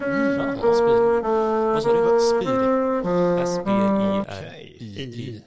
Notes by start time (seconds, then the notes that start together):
0.00 C#4
0.61 A#3
1.21 A3
1.83 A#3
2.44 C4
3.03 F3
3.64 G3